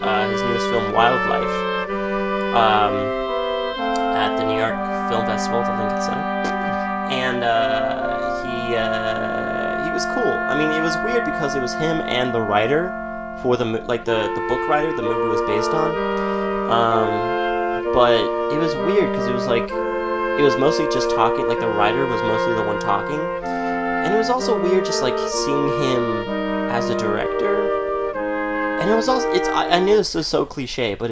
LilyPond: <<
  \new Staff \with { instrumentName = "flute" } { \time 4/4 \tempo 4 = 64 d''2. e''4 | f''8 e''8 d''2. | e''8 d''8 c''2.~ | c''1 |
d''4 dis''4 f''4 d''4 | dis''4 c''4 d''4 c''4~ | c''4 f''4 dis''4 d''4 | dis''4 d''4 c''4 ais'4 | }
  \new Staff \with { instrumentName = "oboe" } { \time 4/4 b'4 a'8 c''8 b'4 c''4~ | c''4 g'2.~ | g'8 f'2.~ f'8~ | f'2. a'4 |
ais'2 c''4 ais'4~ | ais'4 c''4. ais'4.~ | ais'4 a'4 ais'2~ | ais'2 gis'4 g'4 | }
  \new Staff \with { instrumentName = "clarinet" } { \time 4/4 g'4 a'4 g'2 | c'4 b2. | ais4 a2.~ | a2. f'4~ |
f'4 g'4 f'2 | g'4 f'2.~ | f'4 c'4 g'4 f'4 | dis'8 f'8 g'4 dis'2 | }
  \new Staff \with { instrumentName = "bassoon" } { \time 4/4 g4 fis4 g4 c'8 b8 | a4 g2. | c4 f2.~ | f1 |
ais8 a8 g4 a4 ais4 | g4 a4 ais4 f4~ | f2 g8 a8 ais8 gis8 | g4 dis4 gis4 dis4 | }
>>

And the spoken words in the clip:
uh, his newest film, Wildlife, um, at the New York Film Festival at the Lincoln Center. And uh, he uh, he was cool. I mean, it was weird because it was him and the writer for the like the the book writer the movie was based on. Um, but it was weird because it was like it was mostly just talking. Like the writer was mostly the one talking, and it was also weird just like seeing him as a director and it was also it's I, I knew this was so cliche but